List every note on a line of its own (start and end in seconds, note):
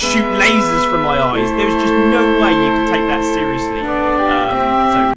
0.00 1.33 G#3
0.00 1.32 B3
0.00 1.33 B4
0.00 1.33 E5
1.32 3.83 A3
1.32 3.81 E4
1.32 4.18 A4
1.32 3.83 C5
3.81 4.50 B3
3.81 4.47 D4
3.81 4.47 D5
4.18 5.13 G4
4.47 5.13 C4
4.47 5.13 E5